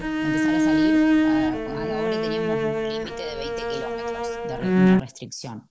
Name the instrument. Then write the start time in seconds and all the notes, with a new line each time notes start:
cello
0.00 D#4
1.52 A3
3.07 A#3
4.62 F#3